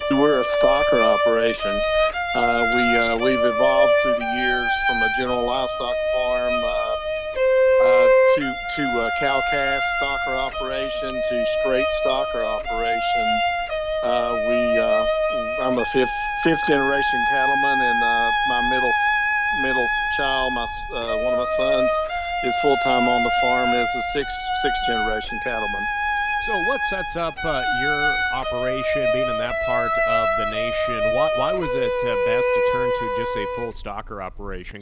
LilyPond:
\new Staff \with { instrumentName = "violin" } { \time 4/4 \tempo 4 = 57 d''4. dis''8 f''4 d''4 | g''4 dis''2 c''4 | f''2 dis''2 | f''4 dis''2 gis''4~ |
gis''1 | dis''4 f''2 fis''4 | gis''2 fis''4 dis''4 | e''4 dis''4 b'2 | }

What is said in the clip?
We're a stocker operation. Uh, we uh, we've evolved through the years from a general livestock farm uh, uh, to to a cow calf stocker operation to straight stocker operation. Uh, we I'm a fifth fifth generation cattleman, and my middle middle child, my one of my sons, is full time on the farm as a sixth sixth generation cattleman. So, what sets up uh, your operation being in that part of the nation? Why, why was it uh, best to turn to just a full stocker operation?